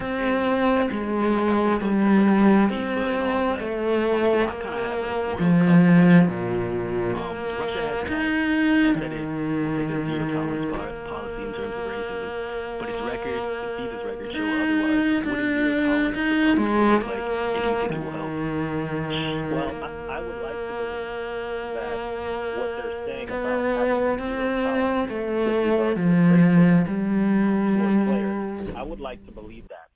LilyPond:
\new Staff \with { instrumentName = "cello" } { \time 4/4 \tempo 4 = 67 c'4 gis4 g4 c'4 | a4 ais4 f4 ais,4 | ais4 dis'4 dis2 | ais1 |
dis'4 d'4 dis'8 gis8 ais4 | dis2 ais2~ | ais2 b4 c'4 | a4 f4 g2 | }